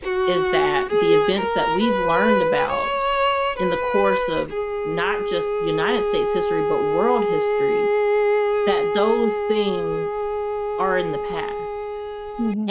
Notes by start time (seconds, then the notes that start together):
0.04 F#4
0.89 G#4
1.36 A#4
1.80 B4
2.68 C#5
3.56 B4
4.49 G#4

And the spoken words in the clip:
is that the events that we've learned about in the course of not just United States history, but world history, that those things are in the past. Mm-hmm.